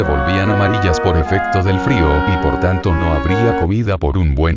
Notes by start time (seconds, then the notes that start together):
0.00 F#3 A#3 F#4 C#5
0.42 B3 D#5
0.84 A#3
1.23 G#3 G#4 F5
1.62 F#3 C#4 A#4 F#5
2.83 C#4 E4 C#5 G#5
3.25 A#3 C#4 F#5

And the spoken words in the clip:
volvían amarillas por efecto del frío y por tanto no habría comida por un buen